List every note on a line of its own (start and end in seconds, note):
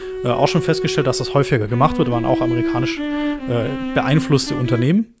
0.00 1.67 F#4
1.70 2.12 B3
2.12 2.96 E4
2.97 3.38 D4
3.38 4.44 C4
4.45 4.64 D4
4.64 4.85 E4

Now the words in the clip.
äh, auch schon festgestellt, dass das häufiger gemacht wird. Da waren auch amerikanisch äh, beeinflusste Unternehmen.